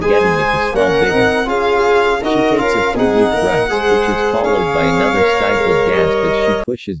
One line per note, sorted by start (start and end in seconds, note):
0.00 0.72 G#3
0.00 0.74 G#4
0.00 0.75 C5
0.00 0.75 G#5
0.72 1.09 A#3
0.72 1.08 C#4
0.72 1.46 A#4
0.72 1.49 F#5
1.08 1.46 C4
1.08 1.45 D#4
1.45 2.20 C#4
1.45 2.19 F4
1.45 2.20 G#4
1.45 2.23 F5
2.20 2.58 D#4
2.20 2.56 F#4
2.20 2.94 A#4
2.20 2.58 D#5
2.56 2.96 C#4
2.56 2.94 F4
2.56 2.95 F5
2.94 3.33 C4
2.94 3.69 D#4
2.94 3.31 G#4
2.94 4.43 F#5
3.32 3.69 A#3
3.32 3.69 A#4
3.69 4.42 G#3
3.69 5.15 G#4
3.69 4.44 C5
4.42 4.79 C#4
4.42 6.64 C#5
4.42 5.91 F5
4.79 5.16 C4
5.15 5.54 A#3
5.15 6.63 A#4
5.56 5.92 G#3
5.92 6.64 G3
5.92 6.64 D#5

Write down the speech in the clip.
getting it to swell bigger. She takes a few deep breaths, which is followed by another stifled gasp as she pushes